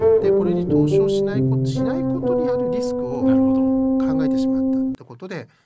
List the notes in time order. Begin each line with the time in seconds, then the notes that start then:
0.00 A3
0.22 G3
0.44 F3
0.68 D3
0.89 G3
1.33 C3
1.75 C4
2.22 B3
3.20 C4